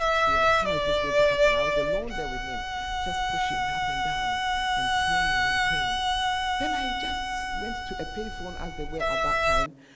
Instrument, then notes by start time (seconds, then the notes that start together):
violin
0.00 E5
0.65 D5
2.09 F#5
8.99 E5